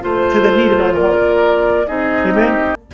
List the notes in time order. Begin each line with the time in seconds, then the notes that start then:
0.00 A3 F4 C5
0.93 A#3 A#4 D5
1.86 C4 D#4 G#4 D#5
2.34 G4